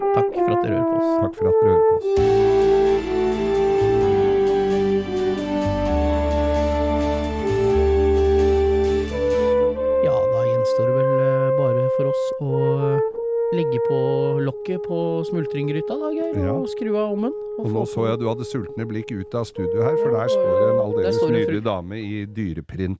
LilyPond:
\new Staff \with { instrumentName = "horn" } { \time 4/4 \tempo 4 = 89 g'8 f'8 e'4 a'4 g'4~ | g'8 fis'8 g'2~ g'8 fis'8 | d'2. g'4~ | g'4. b'4 c''4.~ |
c''2~ c''8 ais'8 a'8 ais'8~ | ais'4. gis'2~ gis'8~ | gis'1~ | gis'4 ais'4 c''4 ais'4 | }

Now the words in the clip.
Takk for at dere hører på oss. Takk for at dere hører på oss. Ja, da gjenstår det vel eh, bare for oss å legge på lokket på smultringgryta, da, Geir, Ja. og skru av ovnen. Og nå så jeg du hadde sultne blikk ut av studio her, for Ja, der står det en aldeles nydelig dame i Ja,